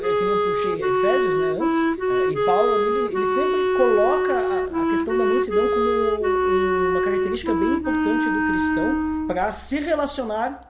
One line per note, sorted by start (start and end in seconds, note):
0.00 0.78 G#4
0.79 1.56 F#4
1.56 1.95 E4
1.97 2.32 F#4
2.32 3.10 G#4
3.12 4.68 F#4
4.69 5.06 E4
5.06 5.45 F#4
5.47 6.20 G#4
6.20 7.37 F#4
7.43 7.81 E4
7.81 9.36 D#4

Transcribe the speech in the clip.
é que nem eu puxei Efésios, né? Antes, e Paulo ali, ele, ele sempre coloca a, a, questão da mansidão como um, uma característica bem importante do cristão para se relacionar